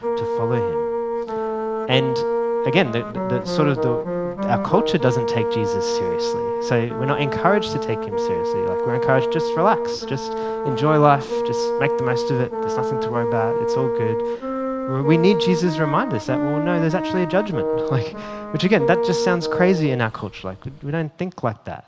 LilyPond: \new Staff \with { instrumentName = "bassoon" } { \time 4/4 \tempo 4 = 96 ais2 a4 ais4~ | ais8 gis8 fis8 f8 dis8 f8 g8 dis8 | ais2. a4~ | a4 ais2. |
a2 ais2 | a4 ais2 c'4 | ais4 dis'4 d'4 dis'4 | dis4 gis4 ais4 dis4 | }